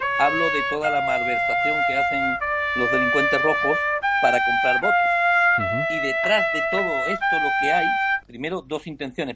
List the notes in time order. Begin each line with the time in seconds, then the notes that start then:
0.00 C#5
0.83 F5
2.40 D5
4.02 G5
4.82 F5
5.59 E5
7.20 G5